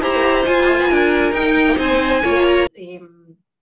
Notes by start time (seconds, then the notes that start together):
0.00 E4 G4 C5 A#5
0.45 F4 G#5
0.89 D4 A#4
1.32 D#4 G5
1.77 C4 C5 G#5
2.23 A#3 F4 C#5
2.46 A#5